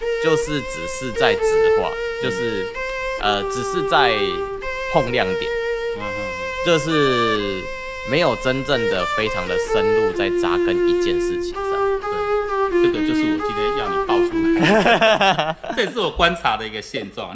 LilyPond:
\new Staff \with { instrumentName = "viola" } { \time 4/4 \tempo 4 = 130 ais'4 c''4. ais'8 a'4 | ais'2 c''4 g'4~ | g'2 c''4 ais'4~ | ais'4 c''2 d''4 |
c''2. ais'8 d''8 | c''8 ais'8 a'4 f'2~ | f'4 g'4 gis'4 g'8 f'8 | dis'4 gis'4 g'8 f'8 e'4 | }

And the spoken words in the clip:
就是只是在直化，就是、嗯、呃，只是在碰亮点。嗯哼哼，这是没有真正的非常的深入在扎根一件事情上。对，这个就是我今天要你爆出来，这也是我观察的一个现状。